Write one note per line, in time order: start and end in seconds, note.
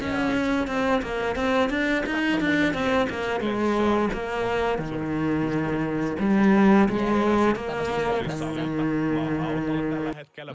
0.00 0.67 C#4
0.67 1.01 C4
1.02 1.35 A#3
1.35 1.69 C4
1.69 2.04 D4
2.06 2.40 D#4
2.40 2.73 D4
2.73 3.08 C4
3.09 3.40 A#3
3.40 4.09 G#3
4.13 4.78 A#3
4.78 6.16 D#3
6.19 6.88 G3
6.89 7.55 G#3
7.55 8.24 A#3
8.25 10.13 D#3